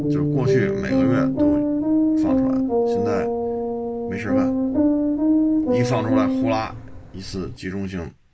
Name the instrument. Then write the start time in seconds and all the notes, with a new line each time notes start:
tuba
0.00 D3
0.44 G3
0.89 C4
1.36 D4
1.81 D#4
2.26 C4
2.68 A#3
4.28 C4
4.74 D4
5.17 D#4
5.66 B3
6.08 C4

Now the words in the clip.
就是过去每个月都放出来的，现在没事干，一放出来呼啦一次集中性